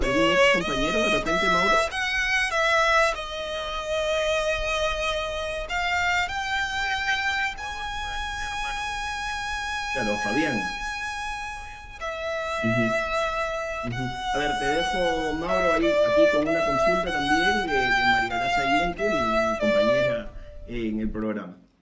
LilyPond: \new Staff \with { instrumentName = "violin" } { \time 4/4 \tempo 4 = 95 cis''4 dis''4 e''4 fis''4 | e''4 dis''2.~ | dis''4 f''4 g''2 | gis''1~ |
gis''2. e''4~ | e''2 fis''2~ | fis''8 e''8 d''4 e''4 fis''4 | g''4 f''4 e''4 d''4 | }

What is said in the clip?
¿Algún ex compañero de repente, Mauro? Eh, no, no, la verdad que con ninguno. El único que tuve de técnico en Ecuador fue el hermano de, de Bustos. Claro, a Fabián. A Fabián. A ver, te dejo, Mauro, ahí, aquí con una consulta también de, de María Gracia Yenque, mi, mi compañera eh, en el programa.